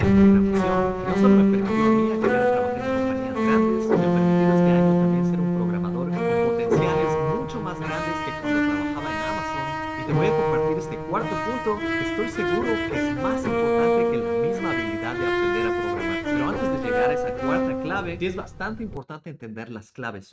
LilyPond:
\new Staff \with { instrumentName = "double bass" } { \time 4/4 \tempo 4 = 107 g4 fis4 g4 a4 | b4 c'4 a4 f4~ | f2. ais4 | dis2 dis'4 d'4 |
dis'2 dis2 | dis'4 e'4 f'8 e'8 d'8 c'8 | ais2 e'4 f'4~ | f'8 e'8 d'8 c'8 b4 c'4 | }